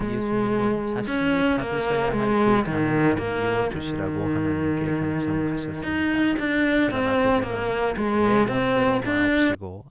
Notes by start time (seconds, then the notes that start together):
0.00 G#3
1.07 C#4
1.60 A#3
2.12 G#3
2.65 D#3
3.17 A#3
3.73 D#3
5.82 D#4
6.39 D4
6.91 C4
7.42 A#3
7.96 G#3
8.48 C4
9.05 D4